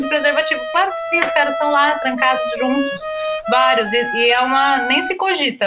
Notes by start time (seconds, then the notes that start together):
0.01 D#5
0.88 E5
2.15 D#5
2.56 C#5
2.99 D#5
3.43 E5
3.84 G#5
4.27 F#5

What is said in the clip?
de preservativo. Claro que sim, os caras estão lá trancados juntos, vários, e, e, é uma. nem se cogita